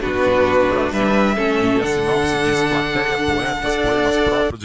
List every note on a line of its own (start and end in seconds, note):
0.00 0.68 B3
0.00 1.35 D4
0.00 0.92 F#4
0.00 0.92 B4
0.70 0.91 A3
0.91 1.36 G3
0.91 1.35 B4
0.91 1.81 E5
1.35 1.83 A3
1.35 1.81 C#4
1.35 3.60 A4
1.81 3.61 D3
1.81 3.63 D4
1.81 4.51 F#5
3.61 4.51 D4
3.61 4.51 A4
3.61 4.51 D5